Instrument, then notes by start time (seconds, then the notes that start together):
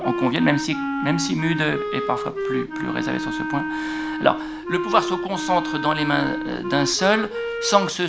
clarinet
0.00 F4
0.34 D#4
0.68 C#4
1.34 D#4
1.68 G#4
2.33 G4
2.67 D#4
4.62 F4
5.31 D#4
6.60 F4
6.95 G#4
7.30 A#4